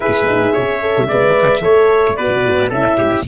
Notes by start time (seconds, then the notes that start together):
0.00 E4 G#4 B4 E5
0.26 D#4
0.53 C#4 C#5
0.80 A4
1.06 G#3 B4 D5
1.60 A3 A4 C#5
2.15 B3 F#4 B4 D5
2.69 C#4 E4 A4 E5
2.97 G4